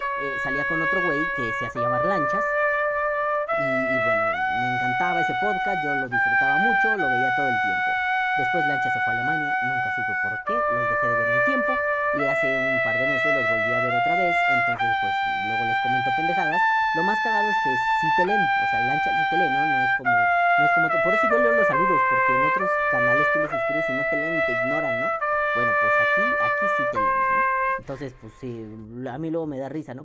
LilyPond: \new Staff \with { instrumentName = "trumpet" } { \time 4/4 \tempo 4 = 69 cis''2 d''2 | e''4 fis''2 g''4 | fis''1 | d''2 e''2 |
f''4 g''2 a''4~ | a''4 g''2 f''4 | e''8 d''8 c''4 d''4 e''4~ | e''4 d''2 c''4 | }